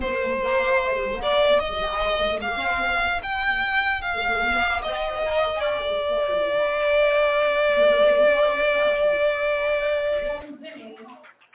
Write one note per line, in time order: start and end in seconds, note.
0.00 1.20 C5
1.22 1.59 D5
1.59 2.39 D#5
2.41 3.21 F5
3.23 4.01 G5
4.01 4.81 F5
4.81 5.60 D#5
5.60 10.40 D5